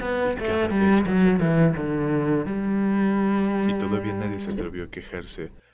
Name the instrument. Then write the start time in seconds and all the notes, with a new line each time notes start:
cello
0.00 B3
0.39 A3
0.70 G3
1.06 F#3
1.39 E3
1.76 D3
2.45 G3